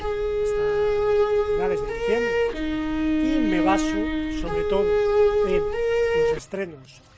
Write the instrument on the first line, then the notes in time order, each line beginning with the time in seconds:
viola
0.00 G#4
1.89 A#4
2.53 D#4
4.47 G#4
5.73 A#4